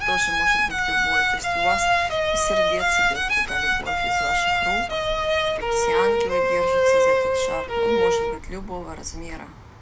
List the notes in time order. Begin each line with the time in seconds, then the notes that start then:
0.00 G#5
0.69 F#5
1.43 F5
2.10 D#5
2.79 F5
3.14 F#5
3.29 G#5
3.48 F#5
3.86 F5
4.89 D#5
5.60 A#4
6.28 C5
7.67 A#4